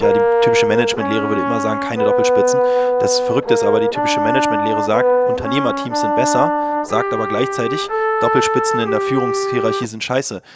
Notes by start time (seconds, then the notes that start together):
0.00 A#3
0.98 C#4
1.94 B3
3.46 A#3
3.93 D4
4.90 B3
5.43 C#4
5.89 D4
6.89 G4
7.89 A4
8.85 G4